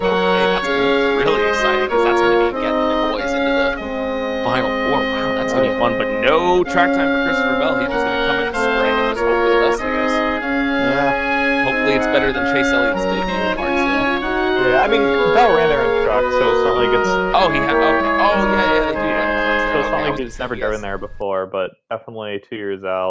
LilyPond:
<<
  \new Staff \with { instrumentName = "oboe" } { \time 4/4 \tempo 4 = 95 fis''4 f''4 dis''4 cis''4 | dis''4 f''4 dis''2~ | dis''2~ dis''8 f''4.~ | f''8 fis''4 f''8 dis''8 cis''4 dis''8~ |
dis''8 f''4 gis''4. fis''8 f''8~ | f''8 ais''4 gis''4 fis''4 f''8~ | f''8 fis''8 f''8 dis''2 cis''8~ | cis''2 c''2 | }
  \new Staff \with { instrumentName = "oboe" } { \time 4/4 cis''2 c''4 ais'4 | gis'1~ | gis'1~ | gis'8 ais'4 c''4 ais'4 gis'8~ |
gis'1~ | gis'8 ais'8 c''8 cis''4. c''8 cis''8~ | cis''4. b'4 ais'4 gis'8 | g'8 gis'8 ais'4 gis'2 | }
  \new Staff \with { instrumentName = "horn" } { \time 4/4 ais'4 gis'4. fis'8 f'4 | dis'4 cis'4 c'2~ | c'2~ c'8 cis'4.~ | cis'4. c'4 f'4 dis'8~ |
dis'8 cis'2 dis'4 cis'8~ | cis'4 dis'8 f'8 dis'16 f'16 fis'4 gis'8~ | gis'8 ais'8 gis'8 fis'2 e'8~ | e'4 dis'2. | }
  \new Staff \with { instrumentName = "bassoon" } { \time 4/4 fis4 cis'4 gis4 ais4 | c'4 cis'4 gis2~ | gis2~ gis8 cis'4 c'8~ | c'8 ais4 a4 ais4 c'8~ |
c'8 cis'2 c'4 cis'8~ | cis'8 fis4 cis'4 dis'4 cis'8 | b8 ais4 b8 ais8 gis8 fis8 gis8 | ais8 gis8 g8 dis8 gis2 | }
>>